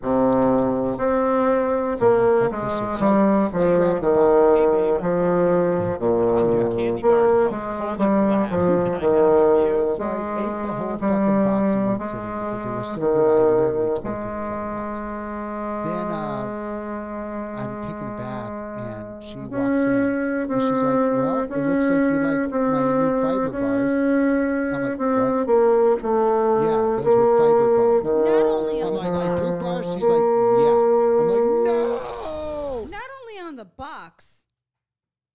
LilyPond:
\new Staff \with { instrumentName = "bassoon" } { \time 4/4 \tempo 4 = 60 c4 c'4 ais8 gis8 g8 f8 | dis4 f4 ais,4 ais8 gis8 | g8 f8 dis4 gis4 g4 | gis4 dis4 gis2~ |
gis2.~ gis8 cis'8~ | cis'8 c'4 cis'4 c'4 cis'8~ | cis'4 c'8 ais8 a4 ais4 | dis4 f4 ais2 | }